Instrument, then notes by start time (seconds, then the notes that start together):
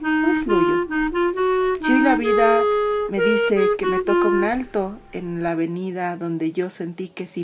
clarinet
0.00 D#4
0.45 F4
0.87 D#4
1.11 F4
1.33 F#4
1.80 D#4
2.21 G#4
3.16 A#4
3.53 G#4
3.80 F#4
4.04 F4